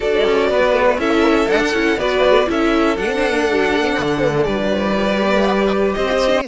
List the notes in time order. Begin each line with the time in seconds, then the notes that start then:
0.00 D4 F#4 A4 D5
0.25 C#4
0.49 B3 B4
0.97 C#4 E4 A4 E5
1.48 D4 F#5
1.73 C#4 E4
1.97 B3 F#4 B4 D5
2.46 C#4 E4 A4 E5
2.97 D4 F#5
3.99 D3
4.43 G3 B4 D5
4.95 G4
5.93 C4 C5 D#5